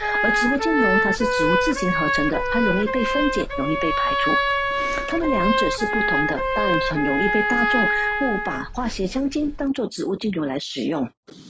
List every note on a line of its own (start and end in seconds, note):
0.00 0.58 G#4
0.59 1.16 A4
1.20 1.75 B4
1.75 2.32 C#5
2.32 2.86 B4
2.86 3.43 C5
3.49 5.21 C#5
5.21 5.78 C5
5.78 6.35 G#4
6.35 6.93 C5
6.94 8.67 G#4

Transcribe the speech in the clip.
而植物精油，它是植物自行合成的，它容易被分解，容易被排除。它们两者是不同的，但很容易被大众误把化学香精当做植物精油来使用。